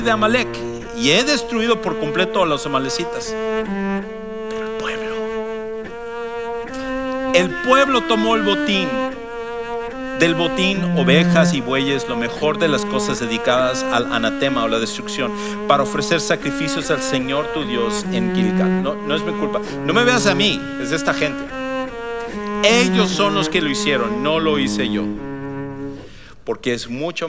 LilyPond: \new Staff \with { instrumentName = "cello" } { \time 4/4 \tempo 4 = 74 ais,4 ais4 a4 ais4 | a8 g8 a2~ a16 ais8.~ | ais16 c'4 f'8 e'8 d'8 c'8 ais8.~ | ais16 c'4 f4 ais4 gis8.~ |
gis16 ais8 c'8 cis'4 gis4.~ gis16~ | gis16 cis'8 c'8 ais8 gis8 fis4 gis8.~ | gis16 cis4 cis'4~ cis'16 c'8 ais8 gis8 | fis8 dis8 gis4 gis,4 cis4 | }